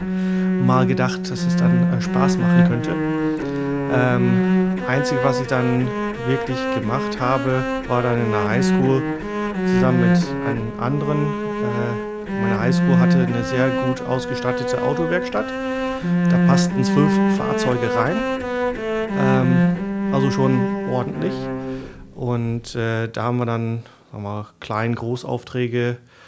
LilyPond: \new Staff \with { instrumentName = "cello" } { \time 4/4 \tempo 4 = 88 fis2 f4 fis8 f8 | dis4 cis4 fis4 b4 | ais8 gis8 ais8 c'8 gis8 cis'8 c'8 ais8 | gis8 fis8 dis8 gis8 fis8 f8 cis8 gis8~ |
gis2 g8 f4 c'8~ | c'8 b2 c'4 f8~ | f8 g4 a8 b8 c'8 b8 a8 | g8 f8 g2 c4 | }